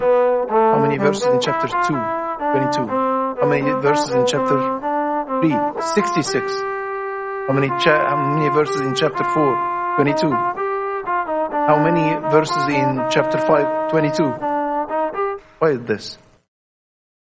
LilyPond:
\new Staff \with { instrumentName = "trombone" } { \time 4/4 \tempo 4 = 125 b4 a4 g8 b8 e'8 f'8 | e'4 d'4 c'4 b8 c'8 | d'8 b8 c'4 d'4 c'8 d'8 | e'8 f'8 g'2. |
f'2 g'4 f'4~ | f'4 dis'8 f'8 g'4 f'8 dis'8 | d'4. dis'8 f'8 d'8 dis'4~ | dis'2 d'4 dis'8 g'8 | }